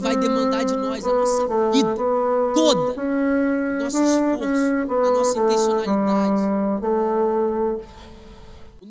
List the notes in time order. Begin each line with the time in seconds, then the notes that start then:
0.00 C4
1.02 B3
1.48 A3
1.96 B3
2.95 C#4
3.91 D4
4.38 C#4
4.88 B3
5.34 A3
5.85 G3
6.80 A3